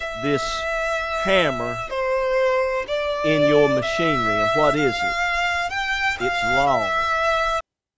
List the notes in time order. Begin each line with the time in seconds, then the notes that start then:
0.00 E5
1.90 C5
2.87 D5
3.82 E5
4.76 F5
5.69 G5
6.19 F5
6.67 E5